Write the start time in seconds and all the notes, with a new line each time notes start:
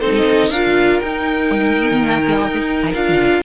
0.00 C4 D#4 A4 C5
0.15 D#5
0.50 D4 F4 A#4 F5
1.00 D#4 G5
1.91 D#3
2.42 D#4
2.94 D4 F4 F5